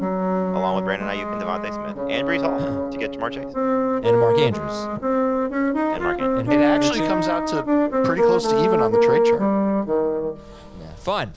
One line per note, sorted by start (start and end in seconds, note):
0.00 0.98 F#3
0.99 1.94 G#3
1.94 3.53 C#3
3.53 4.02 C4
4.03 4.50 A#3
4.50 4.98 G#3
5.01 5.49 C4
5.49 5.74 C#4
5.74 5.98 D#4
5.99 6.18 F4
6.18 6.42 C4
6.46 6.94 D4
6.94 7.65 D#4
7.65 7.90 D4
7.90 8.15 C4
8.16 8.41 A#3
8.41 8.90 A3
8.90 9.37 A#3
9.37 9.85 G3
9.85 10.34 D#3